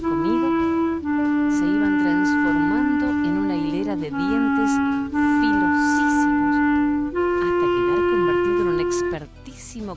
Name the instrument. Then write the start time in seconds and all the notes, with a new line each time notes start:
clarinet
0.00 E4
1.00 D4
4.09 C#4
5.09 D4
7.12 F4